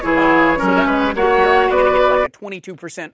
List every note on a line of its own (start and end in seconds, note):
0.00 0.60 E3
0.00 0.56 E4
0.00 0.58 G#4
0.00 1.13 C#5
0.56 0.85 F#3
0.56 1.12 C#4
0.56 0.86 A#4
0.85 1.13 G#3
0.85 1.14 B4
1.14 1.69 A#3
1.14 2.26 F#4
1.14 1.70 C#5
1.14 1.71 F#5
1.69 2.26 B3
1.69 2.26 B4
1.69 2.26 D5